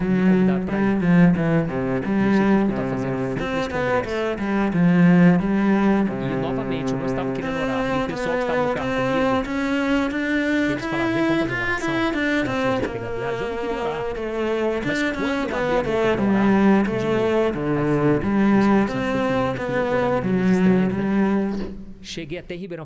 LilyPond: \new Staff \with { instrumentName = "cello" } { \time 4/4 \tempo 4 = 89 fis4 g8 f8 e8 c8 g4 | c4 c'8 b8 a8 g8 f4 | g4 c2 c'4 | b4 c'4 cis'4 d'4 |
e'4 f'8 e'8 d'8 c'8 ais4~ | ais4 a4 d'8 cis'8 b8 a8 | g4 a4 d4 g4 | c'4 b4 fis4 g4 | }